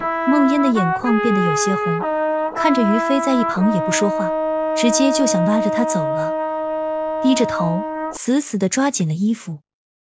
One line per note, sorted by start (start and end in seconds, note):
0.00 0.75 E4
0.75 1.00 F#4
1.04 2.01 G#4
2.01 2.52 D#4
2.55 3.57 E4
3.57 8.15 D#4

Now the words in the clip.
孟烟的眼眶变得有些红，看着于飞在一旁也不说话，直接就想拉着他走了，低着头死死的抓紧了衣服，